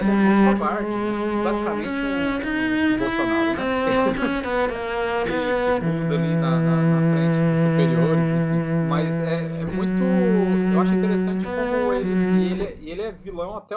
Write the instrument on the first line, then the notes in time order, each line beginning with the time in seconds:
cello
0.00 G3
0.56 G#3
1.84 C#4
2.43 D#4
2.98 E4
3.56 C4
4.16 C#4
4.44 B3
4.69 A#3
5.29 B3
5.81 E3
9.71 F#3
11.44 B3
12.01 F#3